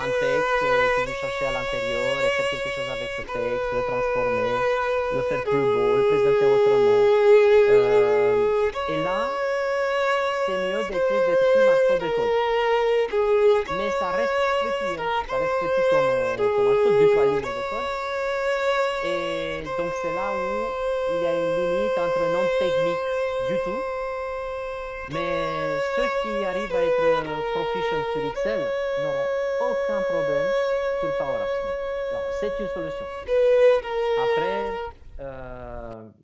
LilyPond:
\new Staff \with { instrumentName = "violin" } { \time 4/4 \tempo 4 = 55 b'4 cis''2 b'4~ | b'4 gis'2. | cis''2 c''4 ais'4 | gis'8 cis''4~ cis''16 ais'16 c''4 gis'4 |
cis''2 c''2~ | c''2. cis''4~ | cis''8 b'8 ais'4 cis''2~ | cis''2~ cis''8 b'8 ais'4 | }